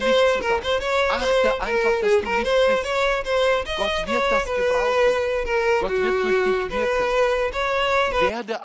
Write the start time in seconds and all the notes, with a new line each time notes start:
0.00 C5
0.40 A#4
0.63 C5
0.80 C#5
1.20 C5
1.64 A#4
2.02 G#4
2.25 A#4
2.43 C5
2.83 C#5
3.24 C5
3.65 D#5
4.06 C#5
4.45 B4
5.44 A#4
5.88 F#4
6.70 B4
7.52 C#5
8.12 B4